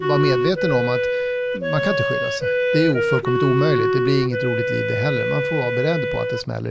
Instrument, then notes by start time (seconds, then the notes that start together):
clarinet
0.00 F#4
0.55 B4
1.61 C#5
2.41 B4
2.94 A#4
3.22 F#4
4.30 B4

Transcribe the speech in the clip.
vara medveten om att man kan inte skydda sig. Det är ofullkomligt omöjligt. Det blir inget roligt liv det heller. Man får vara beredd på att det smäller